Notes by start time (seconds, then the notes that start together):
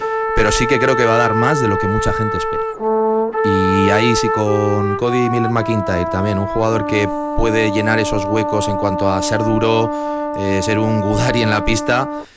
0.00 A4
2.78 A3
3.32 A4
4.45 G4
5.01 F#4
5.54 E4
6.69 D4